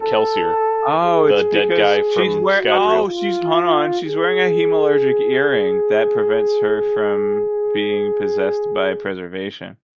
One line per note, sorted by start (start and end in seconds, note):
0.00 1.01 A4
1.01 2.54 G#4
2.55 3.05 F#4
3.05 4.04 F4
4.04 9.13 G#4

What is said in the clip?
Kelsier. Oh, The dead because guy she's from wear- Scadrial. Oh, she's hold on. She's wearing a hemalurgic earring that prevents her from being possessed by preservation.